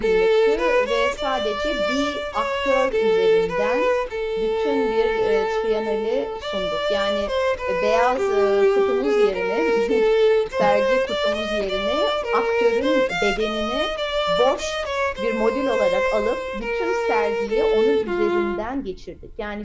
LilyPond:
\new Staff \with { instrumentName = "violin" } { \time 4/4 \tempo 4 = 103 a'4 b'8 cis''8 d''2 | cis''4 a'4 b'4 a'4~ | a'2. d''4~ | d''8 c''8 b'4 g'4. gis'8 |
ais'4 a'4 c''4 d''8 dis''8 | d''4 ais'4 c''8 f''8 dis''4 | d''4 dis''8 cis''8 c''2~ | c''8 ais'4. a'4 f'4 | }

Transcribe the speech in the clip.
günlüktü ve sadece bir aktör üzerinden bütün bir e, triyanali sunduk. Yani e, beyaz e, kutumuz yerine, sergi kutumuz yerine aktörün bedenini boş bir modül olarak alıp bütün sergiyi onun üzerinden geçirdik. Yani